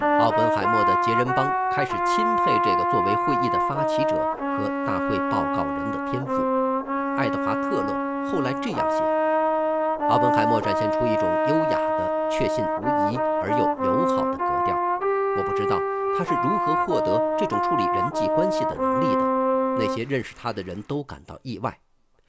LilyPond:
\new Staff \with { instrumentName = "trombone" } { \time 4/4 \tempo 4 = 96 d'8 dis'8 f'4 fis'4 f'4~ | f'2 dis'4 cis'4~ | cis'2 c'4 cis'4~ | cis'2 dis'2 |
d'4 dis'2.~ | dis'8 d'8 dis'8 d'8 c'4 f'4 | g'2 f'4 dis'4 | f'4 dis'4 c'2 | }